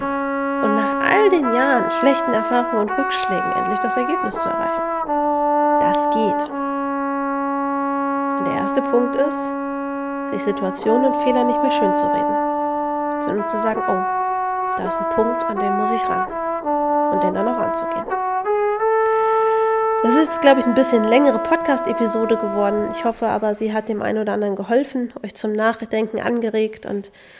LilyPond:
\new Staff \with { instrumentName = "trombone" } { \time 4/4 \tempo 4 = 83 cis'2 e'2 | fis'2 e'4 d'4~ | d'4 cis'2.~ | cis'2. d'4~ |
d'2~ d'8 e'8 fis'4~ | fis'8 e'4 fis'4 e'8 d'4 | e'4 fis'8 gis'8 a'2 | e'1 | }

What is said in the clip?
und nach all den Jahren schlechten Erfahrungen und Rückschlägen endlich das Ergebnis zu erreichen. Das geht. Und der erste Punkt ist, sich Situationen und Fehler nicht mehr schön zu reden, sondern zu sagen, oh, da ist ein Punkt, an den muss ich ran und den dann auch anzugehen. Das ist jetzt, glaube ich, ein bisschen längere Podcast-Episode geworden. Ich hoffe aber, sie hat dem einen oder anderen geholfen, euch zum Nachdenken angeregt und